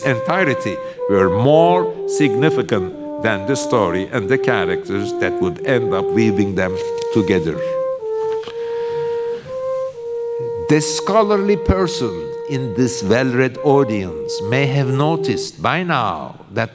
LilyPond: \new Staff \with { instrumentName = "horn" } { \time 4/4 \tempo 4 = 124 c''2 b'4 a'4 | g'4. fis'8 d'2~ | d'8 g'4. f'4. g'8~ | g'4. ais'2 c''8~ |
c''8 a'4 ais'2 c''8~ | c''8 ais'2.~ ais'8~ | ais'1 | c''4 ais'4. gis'8 g'4 | }